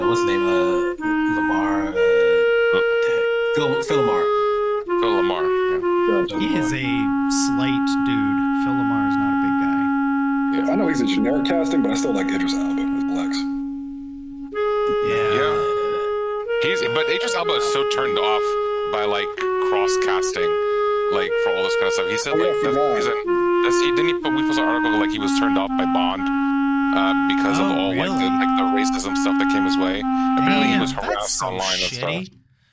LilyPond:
\new Staff \with { instrumentName = "clarinet" } { \time 4/4 \tempo 4 = 62 f'4 dis'4 ais'2 | gis'4 f'8 fis'8 f'8 dis'8 cis'4~ | cis'1~ | cis'2. gis'4~ |
gis'4 ais'4 gis'2 | fis'4 gis'4 ais'4 gis'4 | f'4 dis'4 cis'8 c'8 cis'4~ | cis'4 c'4 cis'4 c'4 | }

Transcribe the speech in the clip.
no. What's his name? Uh, Lamar. Uh, L- Phil, Phil LaMarr. Phil LaMarr, yeah. Phil He Lamar. is a slight dude. Phil LaMarr is not a big guy. Yeah. I know he's a generic casting, but I still like Idris Elba as Lex. Yeah. Yeah. He's but Idris Elba is so turned off by like cross casting, like for all this kind of stuff. He said Oh, yeah, like that's, forgot. he's in, that's he didn't he put we posted an article like he was turned off by Bond uh, because of Oh, all like the, like the racism stuff that came his way. Apparently he was that's harassed so online and stuff.